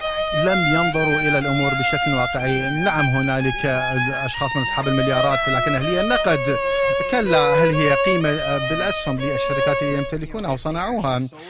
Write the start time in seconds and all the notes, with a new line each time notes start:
0.00 D#5
0.48 F5
0.93 G5
1.41 F5
2.39 G5
3.39 G#5
4.33 A#5
4.83 D#5
5.30 E5
5.80 D#5
6.28 C#5
7.25 B4
7.72 C#5
8.20 D#5
9.19 C#5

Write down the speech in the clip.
لم ينظروا إلى الأمور بشكل واقعي. نعم هنالك أشخاص من أصحاب المليارات لكن هل هي النقد كلا هل هي قيمة؟ بالأسهم للشركات اللي يمتلكونها وصنعوها.